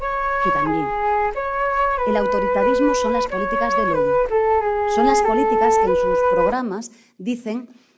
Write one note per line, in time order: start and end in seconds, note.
0.00 0.65 C#5
0.65 1.30 G#4
1.34 1.97 C#5
1.97 3.28 B4
3.30 3.94 C#5
3.94 4.27 B4
4.30 4.61 A4
4.61 5.24 G#4
5.24 5.86 A4
5.86 6.51 B4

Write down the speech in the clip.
que también. El autoritarismo son las políticas del odio. Son las políticas que en sus programas dicen